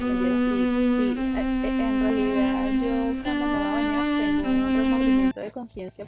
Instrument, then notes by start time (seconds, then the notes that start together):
viola
0.00 B3
1.16 C4
3.25 D4
4.43 C4